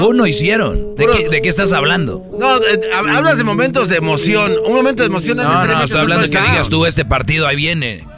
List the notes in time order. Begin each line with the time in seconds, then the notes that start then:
0.00 G#3
0.98 A3
1.59 G3
2.06 F#3
2.31 G#3
2.55 A3
3.01 D3
3.49 E3
3.74 F#3
3.99 G#3
4.20 E3
4.45 A3
4.97 E3
5.21 D3
5.45 C3
5.92 D3
6.44 G2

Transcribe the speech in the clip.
Ninguno hicieron. ¿De Puro- qué, de qué estás hablando? No, eh, hab- hablas de momentos de emoción. Un momento de emoción no, No, no, estoy es un hablando de que digas tú, este partido ahí viene.